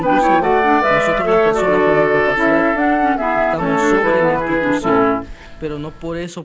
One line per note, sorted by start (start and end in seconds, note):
0.00 0.39 B3
0.00 0.20 D4
0.00 0.21 B4
0.00 0.42 G5
0.20 0.41 E4
0.20 0.41 C#5
0.39 0.80 A3
0.39 0.61 F#4
0.39 1.24 D5
0.39 0.82 F#5
0.63 0.81 D4
0.81 1.23 G#3
0.81 1.22 B4
0.81 1.53 E5
1.23 1.65 A3
1.23 1.53 A4
1.23 1.53 C#5
1.53 2.35 F#4
1.53 3.17 A4
1.53 2.36 D5
1.65 2.35 D3
2.35 2.74 C#4
2.35 2.75 E4
2.35 2.77 E5
2.74 3.15 D4
2.74 2.97 D4
2.74 3.17 F#5
3.01 3.17 C#4
3.17 3.58 B3
3.17 3.59 E4
3.17 3.57 G#4
3.17 3.58 E5
3.57 3.99 A3
3.57 3.79 C#4
3.57 4.38 A4
3.57 4.00 C#5
3.79 3.99 D4
4.02 4.80 E3
4.02 4.19 E4
4.02 4.80 B4
4.19 4.40 B3
4.39 4.60 E4
4.39 4.80 G#4
4.60 4.80 D4
4.80 5.21 A2
4.80 5.22 C#4
4.80 5.23 E4
4.80 5.21 A4